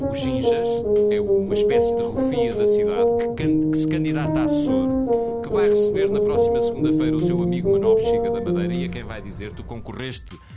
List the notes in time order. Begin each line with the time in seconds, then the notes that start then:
0.00 C#4
0.21 C4
0.43 A#3
0.83 G#3
1.26 G3
1.50 G#3
1.70 A#3
2.15 C4
2.33 A#3
2.54 G#3
2.95 A#3
3.39 D#3
4.23 D#4
4.44 D4
4.66 C4
5.07 A#3
5.50 G#3
5.93 G3
6.11 G#3
6.34 A#3
6.78 D#3
7.20 F3
7.64 G3
7.82 A3
8.03 A#3
8.45 F3